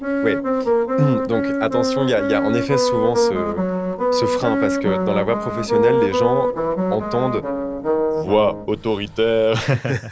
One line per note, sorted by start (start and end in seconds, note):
0.00 0.43 C#4
0.43 0.64 C4
0.64 0.86 A#3
0.86 1.29 C4
1.29 1.69 C#4
1.69 2.12 C4
2.16 2.67 C#4
2.67 3.10 B3
3.13 3.33 A#3
3.33 3.54 G#3
3.55 3.97 F#3
3.97 4.40 B3
4.40 4.83 C#4
4.84 5.26 F#3
5.29 5.67 G#3
5.67 6.10 A#3
6.10 6.52 B3
6.55 6.75 E3
6.75 6.97 F#3
6.99 7.41 G#3
7.41 7.83 C#3
7.83 8.25 D#3
8.25 8.68 G#2